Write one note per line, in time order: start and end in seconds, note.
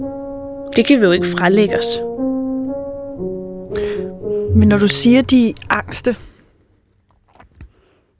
0.00 1.14 C#4
1.15 1.66 F3
1.67 2.17 A#3
2.17 2.66 C4
2.66 3.17 C#4
3.18 3.69 F#3
3.70 3.95 G#3
3.95 4.20 F#3
4.23 4.46 G#3
4.46 4.68 F#2
4.68 5.18 C#3